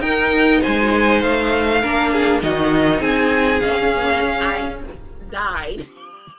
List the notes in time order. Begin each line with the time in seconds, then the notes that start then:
0.00 D#4 A#4 G5
0.60 C5 G#5
0.67 G#3
1.21 A3 F5
1.81 A#3 D4 A#4
2.12 G#4
2.42 D#3 D#4 F#4 D#5
3.00 C4 G#4 G#5
3.60 C#4 F5